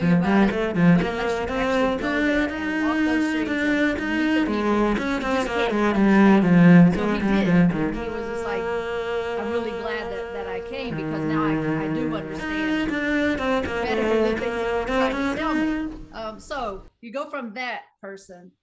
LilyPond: \new Staff \with { instrumentName = "cello" } { \time 4/4 \tempo 4 = 121 f8 g8 a8 f8 ais4 c'4 | d'4 dis'2 d'4 | dis'4 gis4 cis'8 c'8 ais8 gis8 | g4 f4 gis8 g8 f8 dis8 |
ais1~ | ais2 dis2~ | dis4 dis'4 d'4 c'8 ais8 | a4 ais4 c'8 cis'8 dis'4 | }